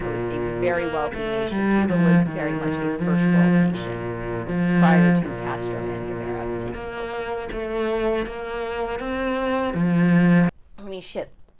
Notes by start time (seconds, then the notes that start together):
0.00 A#2
0.75 A#3
1.14 A3
1.51 G3
1.89 F3
2.26 D#3
2.99 F3
3.72 A#2
4.47 F3
5.24 A#2
6.73 A#3
7.51 A3
8.25 A#3
8.99 C4
9.74 F3